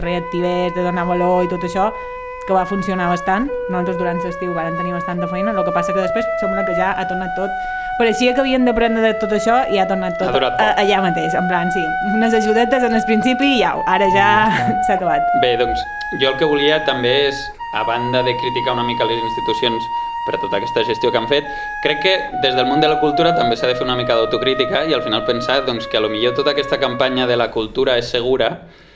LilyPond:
\new Staff \with { instrumentName = "flute" } { \time 4/4 \tempo 4 = 70 b'2. cis''4 | b'4 cis''4 d''4 e''4 | fis''2 e''2 | fis''1 |
a''4 fis''8 f''8 fis''8 gis''4.~ | gis''8 ais''2.~ ais''8~ | ais''4 gis''4 fis''4 f''8 dis''8~ | dis''2 cis''2 | }